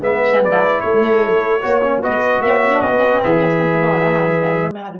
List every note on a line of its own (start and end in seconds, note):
0.00 0.81 G#3
0.00 0.49 B3
0.00 0.83 B4
0.00 0.43 E5
0.44 1.60 E4
0.44 0.80 D5
0.80 1.63 A3
0.80 1.62 A4
0.80 2.01 C#5
1.61 2.04 A#3
1.61 1.81 F#4
1.61 2.01 C#5
1.82 2.02 C#4
2.01 2.40 B3
2.01 3.23 F#4
2.01 2.41 B4
2.01 2.42 D#5
2.40 2.81 A#3
2.40 2.82 C#5
2.40 2.81 E5
2.81 3.21 B3
2.81 4.71 B4
2.81 3.21 D#5
3.23 4.71 E3
3.23 4.71 G#4
3.23 4.71 E5